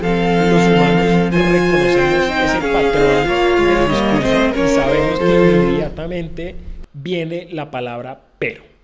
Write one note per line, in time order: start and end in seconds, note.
0.00 1.92 F3
0.00 1.32 C4
0.00 1.30 A4
0.00 1.31 F5
1.31 2.28 F4
1.31 2.44 C5
1.31 1.95 G#5
1.92 2.57 C4
1.92 2.59 G5
2.28 2.60 D#4
2.47 2.62 A#4
2.59 2.93 C#4
2.59 3.27 G#4
2.59 3.88 F5
2.93 3.25 C4
2.93 3.24 D#4
3.24 3.57 A#3
3.24 3.88 F4
3.24 4.22 C#5
3.57 3.89 G#3
3.88 4.21 G3
3.88 4.22 A#3
3.88 4.52 D#5
4.21 4.54 A3
4.21 4.53 C4
4.21 4.51 C5
4.51 5.18 A#3
4.51 4.85 C#4
4.51 5.16 A#4
4.51 4.87 C#5
4.85 5.17 D#4
4.85 5.83 C5
5.18 5.83 F3
5.18 5.84 F4
5.18 5.83 A4